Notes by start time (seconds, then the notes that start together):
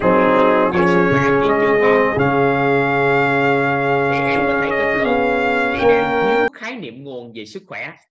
0.00 F#3 C4 D#4 G#4
0.72 F3 C#4 G#4 C#5
1.11 C#3
1.43 G#3 D#5
1.79 C4
2.16 C#3 C#4 F5
4.37 C#4
4.70 D#5
5.04 B3 F5
5.78 A#3 A#4 G5